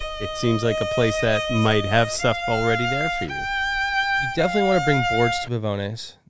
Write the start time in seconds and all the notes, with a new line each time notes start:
0.00 D#5
2.18 F5
3.28 G5
4.37 F5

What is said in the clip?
It seems like a place that might have stuff already there for you. you definitely want to bring boards to Pavones.